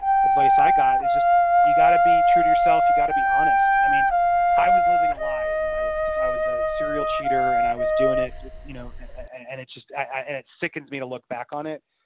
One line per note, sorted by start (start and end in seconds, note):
0.00 1.01 G5
1.01 3.08 F5
3.08 4.11 G5
4.11 5.14 F5
5.16 7.23 D#5
7.23 7.74 F5
7.75 8.27 D#5